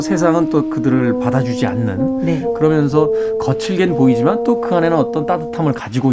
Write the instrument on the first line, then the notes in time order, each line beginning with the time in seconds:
tuba
0.00 D#4
0.95 B3
1.96 C4
2.41 A#3
2.89 A3
3.87 A#3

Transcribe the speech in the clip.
세상은 또 그들을 받아주지 않는 네. 그러면서 거칠겐 보이지만 또그 안에는 어떤 따뜻함을 가지고